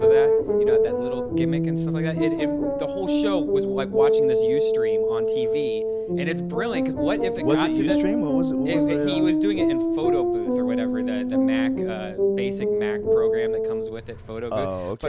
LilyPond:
\new Staff \with { instrumentName = "tuba" } { \time 4/4 \tempo 4 = 138 a4 gis8 a8 b4 e4~ | e4 e'8 d'8 cis'4 d'4 | g4 a2.~ | a2 f4 ais8 c'8 |
d'8 ais8 dis'4 d'4 c'4 | d'4 dis'4 e'4 f'4 | b2 c'4 fis4 | g4 gis4 a2 | }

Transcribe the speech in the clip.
of that. You know that little gimmick and stuff like that. It, it the whole show was like watching this UStream on TV, and it's brilliant because what if it Was got it to the- Ustream? What was it? What it- was the, he uh, was doing it in Photo Booth or whatever the the Mac uh, basic Mac program that comes with it. Photo Booth. Oh, okay.